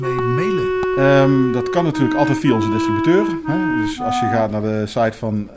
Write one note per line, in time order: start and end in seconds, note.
0.00 1.89 F#4
1.89 2.41 D#4
2.42 3.41 E4
3.41 3.92 D#4
3.94 4.46 B3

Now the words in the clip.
mee mailen? Ehm, dat kan natuurlijk altijd via onze distributeur. Hè? Dus als je gaat naar de site van